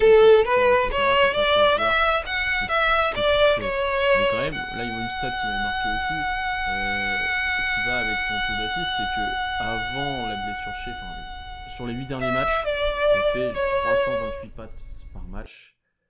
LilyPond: \new Staff \with { instrumentName = "violin" } { \time 4/4 \tempo 4 = 133 a'4 b'4 cis''4 d''4 | e''4 fis''4 e''4 d''4 | cis''2 fis''2~ | fis''1~ |
fis''1~ | fis''1~ | fis''2. e''4 | d''2 cis''2 | }